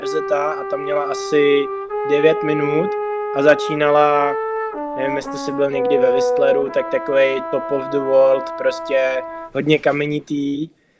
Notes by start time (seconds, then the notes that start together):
0.00 G4
1.89 G#4
3.79 A4
4.74 D4
5.23 C#4
5.70 B3
6.66 E4